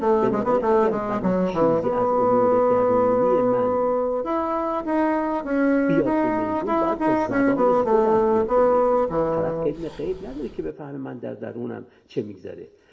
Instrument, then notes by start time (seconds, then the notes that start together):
bassoon
0.00 A3
0.31 G#3
0.44 B3
0.61 A3
0.90 G#3
1.22 F#3
1.53 E3
1.81 B3
4.23 E4
4.85 D#4
5.44 C#4
6.04 D#4
6.66 E4
6.99 D#4
7.29 C#4
7.56 B3
7.84 A3
8.47 B3
9.09 E3